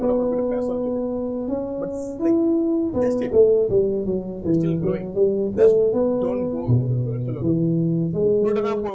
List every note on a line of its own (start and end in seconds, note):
0.00 1.48 B3
1.48 2.19 C#4
2.19 2.93 E4
2.93 3.30 B3
3.32 3.69 A3
3.69 4.05 G3
4.05 4.42 F#3
4.44 4.81 E3
4.82 5.14 F#3
5.14 5.52 G3
5.56 5.93 A3
5.93 6.67 B3
6.67 7.41 B2
7.41 8.13 E3
8.13 8.87 G#3